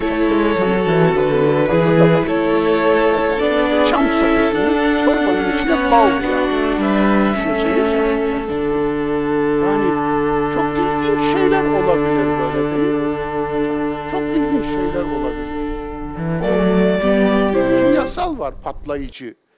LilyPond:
<<
  \new Staff \with { instrumentName = "violin" } { \time 4/4 \tempo 4 = 106 cis''2 b'2 | cis''2 d''4 e''4 | fis''1 | e''2. fis''4~ |
fis''1~ | fis''1~ | fis''1~ | fis''4 d''2 c''4 | }
  \new Staff \with { instrumentName = "violin" } { \time 4/4 a'2. gis'4 | a'2~ a'8 gis'8 a'4~ | a'2 cis''4 fis'4 | b'4 a'2.~ |
a'1~ | a'1~ | a'1~ | a'2 g'2 | }
  \new Staff \with { instrumentName = "viola" } { \time 4/4 e'4 fis'2 e'4~ | e'2 d'4 e'4 | d'2 cis'4 d'4~ | d'4 cis'2 d'4~ |
d'1~ | d'1~ | d'1~ | d'4 a4 b4 e'4 | }
  \new Staff \with { instrumentName = "cello" } { \time 4/4 a8 gis8 fis8 e8 d4 e4 | a2 b4 cis'4 | d'4. cis'8 b8 ais8 b8 a8 | g4 a2 d4~ |
d1~ | d1~ | d1~ | d8 e8 fis4 g4 c4 | }
>>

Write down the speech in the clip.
Çok da bir tanıdığı, anladığı yok. Tadını da bakmamış. Efendim, çam sakızını torbanın içine bal diye atmış. Düşünsenize efendim. Yani çok ilginç şeyler olabilir böyle değil mi? Efendim, çok ilginç şeyler olabilir. O bir kimyasal var patlayıcı,